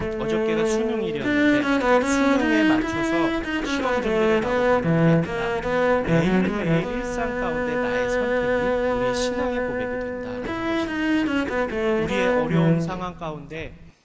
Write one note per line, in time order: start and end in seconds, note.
0.00 1.21 A3
1.24 1.62 D4
1.62 1.81 C#4
1.81 2.01 B3
2.01 2.40 C#4
2.40 2.80 D#4
2.82 3.42 E4
3.43 3.64 D#4
3.65 3.83 C#4
3.83 4.02 B3
4.02 4.42 A3
4.42 4.83 B3
4.83 5.23 E3
5.25 5.63 A#3
5.63 6.03 B3
6.07 6.24 E3
6.24 6.44 F#3
6.46 6.65 G#3
6.65 6.82 E3
6.82 10.44 B3
10.46 10.87 E4
10.87 11.27 D#4
11.27 11.47 C#4
11.48 11.68 B3
11.70 12.08 A3
12.08 12.48 B3
12.49 12.89 E3